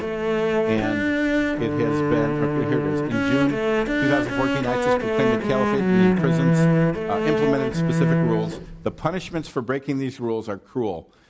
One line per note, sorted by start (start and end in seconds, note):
0.00 0.77 A3
0.81 1.57 D4
1.57 3.11 D3
3.11 3.50 C#4
3.50 3.86 A3
3.86 4.24 D4
4.29 4.64 C#4
4.64 5.00 B3
5.00 5.39 A3
5.43 5.78 G#3
5.78 6.16 F#3
6.17 6.94 E3
6.94 7.71 A3
7.73 8.50 E3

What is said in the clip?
and it has been, here it is. In June 2014, ISIS proclaimed a caliphate and imprisoned, uh, implemented specific rules. The punishments for breaking these rules are cruel,